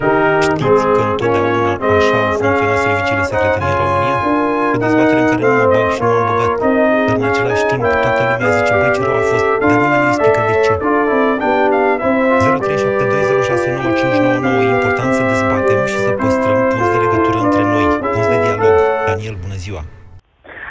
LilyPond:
<<
  \new Staff \with { instrumentName = "trumpet" } { \time 4/4 \tempo 4 = 100 ais'4 gis'4 cis''4 dis''4 | f''4. fis''8 gis''2 | fis''4 f''8 dis''8 cis''4 dis''4 | f''8 gis''8 g''4 f''4 e''4 |
f''4 e''4 d''4 g''8 f''8 | e''4 d''2 g''4 | f''4 e''4 d''4 c''4~ | c''4 d''4 e''4 fis''4 | }
  \new Staff \with { instrumentName = "horn" } { \time 4/4 g'4 gis'4 f'4 gis'4~ | gis'4 cis''8 c''8 cis''4 ais'4~ | ais'4 c''4 ais'4. gis'8~ | gis'4 cis''4 d''4 a'4~ |
a'8 d''4 cis''8 a'4 g'4 | c''4 b'2 c''4 | g'4 c''4. b'8 c''4 | a'4 b'8 a'8 gis'4 cis''4 | }
  \new Staff \with { instrumentName = "trombone" } { \time 4/4 dis'4 c'4 cis'4 c'4 | cis'4. dis'8 f'2 | dis'4 c'4 f'4 dis'4 | cis'8 dis'8 e'4 gis'8 g'4. |
f'4 a'4 f'8 e'8 d'4 | e'8 f'8 g'2.~ | g'2. e'4 | f'2 e'4 a'4 | }
  \new Staff \with { instrumentName = "tuba" } { \time 4/4 dis4 gis4 ais4 gis4 | cis'2 cis4 d'4 | dis'4 a4 ais4 c'4 | cis'4 ais4 b4 cis'4 |
d'4 a4 d'8 c'8 b4 | c'4 g4 g'8 f'8 e'8 d'8 | c'8 b8 c'4 g4 c'4 | f'8 e'8 d'4 cis'8 b8 a4 | }
>>